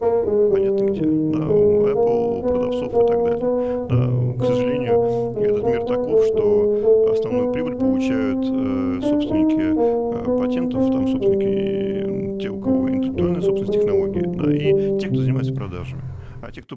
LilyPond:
\new Staff \with { instrumentName = "tuba" } { \time 4/4 \tempo 4 = 123 ais8 gis8 g4 dis4 gis4 | ais4 b4 ais4 b4 | b,4 b4 ais4 gis8 ais8 | b8 a8 gis4 a4 b4 |
c'2~ c'8 d'8 dis'4 | ais4 b4 c'4 g4~ | g2 c'4 f8 g8 | gis8 g8 f8 d8 g4 c4 | }